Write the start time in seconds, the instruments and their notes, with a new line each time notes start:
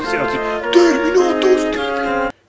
0.00 bassoon A3, cello F4, trumpet C5, clarinet F5
0.34 clarinet D#5
0.61 bassoon A#3, trumpet A#4, clarinet C#5
1.16 bassoon C4, cello D#4, trumpet G#4, clarinet D#5
1.73 bassoon C#4, cello C#4, clarinet F5
2.04 cello C4